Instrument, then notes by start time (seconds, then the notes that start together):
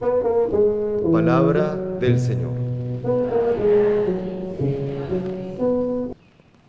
tuba
0.01 B3
0.23 A#3
0.52 G#3
1.03 E3
1.54 F#3
2.05 B2
3.04 B3
3.30 A#3
3.57 G#3
4.05 F#3
4.59 C#3
5.09 F#3
5.58 B3